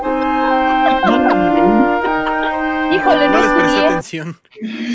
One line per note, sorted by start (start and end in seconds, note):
0.00 1.02 C4
0.00 1.00 D#4
0.00 1.51 C5
0.00 0.50 G#5
0.50 1.00 G5
1.01 2.00 D4
1.01 2.01 F4
1.01 2.02 F5
1.53 2.51 A#4
2.00 3.00 D#4
2.00 4.01 G5
2.51 3.01 C5
3.00 4.01 B3
3.00 4.00 D4
3.00 4.01 D5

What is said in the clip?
No la leí. Híjole, no, les presté atención.